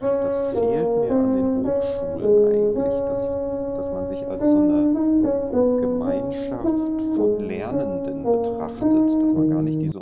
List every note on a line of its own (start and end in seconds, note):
0.01 0.54 C#4
0.54 1.09 A#3
1.09 1.64 C4
1.64 2.19 C#4
2.22 2.74 G#3
2.74 4.40 C#4
4.40 4.94 D4
4.94 5.21 D#4
5.23 5.51 C#4
5.52 6.04 B3
6.04 6.59 C#4
6.63 7.17 D#4
7.17 7.70 G#3
7.70 8.24 C#4
8.24 8.79 A#3
8.81 9.34 D#4
9.34 9.89 D#3